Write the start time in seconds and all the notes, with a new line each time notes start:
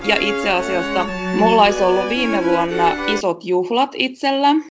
0.00 C#4 G#4 C#5 F5
0.52 A3 C#4
0.59 F#5
0.82 G#3
1.07 F#3 F#4 A5
1.61 B3 D5 G#5
2.14 C#4 E4 C#5
2.41 B4
2.68 D4 F#4 A4 F#5
2.96 G4 B4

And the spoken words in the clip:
Ja itse asiassa Mulla olisi ollut viime vuonna isot juhlat itsellä, mm.